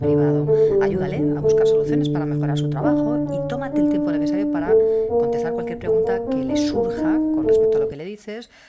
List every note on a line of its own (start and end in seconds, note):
0.00 0.45 D3
0.45 0.69 A3
0.69 0.92 G3
0.92 1.15 F#3
1.16 1.39 D3
1.41 1.85 A3
1.85 2.78 D3
2.81 3.25 D4
3.25 3.71 C#4
3.71 4.64 D4
4.66 5.09 A3
5.09 5.78 A#3
5.85 6.04 A3
6.04 6.26 A#3
6.26 6.49 C4
6.49 6.72 D4
6.73 6.97 A#3
6.97 7.43 D#4
7.44 7.90 A3